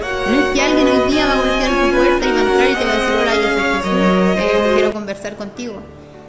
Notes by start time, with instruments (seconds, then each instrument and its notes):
0.00 cello A#3, viola F#4, violin C#5 F#5
0.56 cello B3, violin B4 D#5
1.11 cello C4, violin D#5 G#5
1.65 cello C#4, viola F4, violin C#5
1.92 violin B4
2.19 cello D#4, viola F#4, violin A#4 F#5
2.46 cello C#4
2.74 cello C4, viola G#4, violin D#5
3.27 cello C#4, violin F5
3.57 violin C#5
3.83 cello F#3, viola A#4, violin D#5
4.35 cello G#3, viola G#4, violin C5
4.64 viola F#4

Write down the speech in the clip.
No es que alguien hoy día va a golpear tu puerta y va a entrar y te va a decir, hola, yo soy Jesús, eh, quiero conversar contigo.